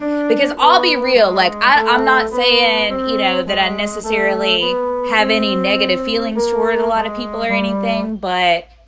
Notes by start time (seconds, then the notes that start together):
0.00 D4
0.59 B3
1.14 G#3
1.74 A3
2.30 B3
2.88 C4
3.46 G#3
4.02 A3
4.59 B3
5.17 C4
6.35 A#3
6.94 G#3
7.48 G3